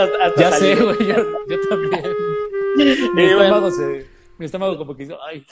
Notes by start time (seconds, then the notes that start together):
0.00 G#4
1.46 G4
2.00 G#4
2.49 G4
2.97 F4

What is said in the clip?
ya sé, güey, yo, también. mi, estómago se, mi estómago como que hizo, ay.